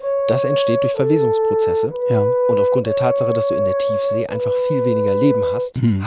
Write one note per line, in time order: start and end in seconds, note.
0.00 0.95 C#5
0.95 1.90 A4
1.90 2.84 B4
2.84 4.26 C#5
4.29 5.71 B4